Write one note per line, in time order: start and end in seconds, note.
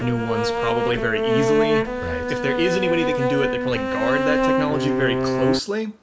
0.00 0.94 A#3
0.96 1.85 A3
1.85 3.72 B3
3.73 4.67 C4
4.69 5.59 C3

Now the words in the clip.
new ones probably very easily. Right. If there is anybody that can do it, they probably guard that technology very closely.